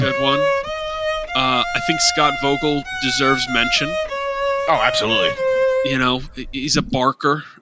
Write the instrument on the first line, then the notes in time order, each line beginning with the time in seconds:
violin
0.00 C#5
0.63 D#5
1.27 F5
2.84 F#5
3.47 F5
3.76 D#5
4.09 C#5
4.74 D#5
5.08 C#5
5.36 C5